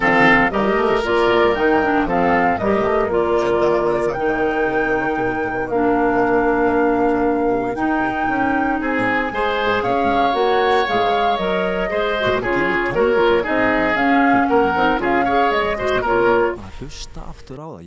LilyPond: <<
  \new Staff \with { instrumentName = "flute" } { \time 4/4 \tempo 4 = 116 f''4 dis''4 d''4 g''4 | f''4 dis''4 d''2 | g''2. f''4~ | f''2. g''4~ |
g''4 gis''2 f''4 | fis''4 f''4 dis''2 | cis''2 dis''4 f''4 | fis''4 f''4 dis''4 cis''4 | }
  \new Staff \with { instrumentName = "oboe" } { \time 4/4 a'4 ais'2. | a'4 ais'2.~ | ais'1~ | ais'1~ |
ais'4 gis'4 c''4 cis''4~ | cis''2. c''4 | gis'4 ais'4 gis'2 | ais'4 gis'8 cis''4 c''8 ais'4 | }
  \new Staff \with { instrumentName = "clarinet" } { \time 4/4 c'4 g'4 f'4 dis'8 d'8 | c'4 g'4 f'2 | dis'2. d'4~ | d'2. dis'4~ |
dis'2 gis'2 | fis'4 gis'4 ais'4 gis'8 fis'8 | f'4 fis'8 f'8 dis'4 cis'4~ | cis'8 dis'8 f'8 gis'4 fis'8 f'4 | }
  \new Staff \with { instrumentName = "bassoon" } { \time 4/4 f4 g8 a8 ais4 dis4 | f4 g8 a8 ais2 | dis2. ais4~ | ais2. dis'4 |
cis'4 c'4 gis4 cis'4 | ais4 gis4 fis4 gis4 | cis4 ais4 c'4 cis'4 | ais8 c'8 cis'4 gis4 ais4 | }
>>